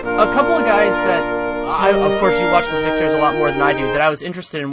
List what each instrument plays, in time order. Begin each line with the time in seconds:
0.00 bassoon A#2, horn D4, oboe F4, violin A#4
1.77 bassoon G3, horn G4, oboe A#4, violin D#5
2.20 bassoon A#3, horn D4, violin F5
2.65 bassoon D#3, horn D#4, violin G5
3.32 horn F4
3.53 bassoon D#4, horn G4
3.75 horn G#4, oboe C5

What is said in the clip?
A couple of guys that I, of course, you watch the Sixers a lot more than I do. That I was interested in.